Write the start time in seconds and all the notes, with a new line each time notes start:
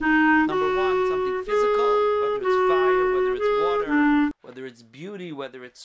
0.00 D#4
0.48 F#4
1.46 G#4
2.41 F#4
3.36 G#4
3.86 D4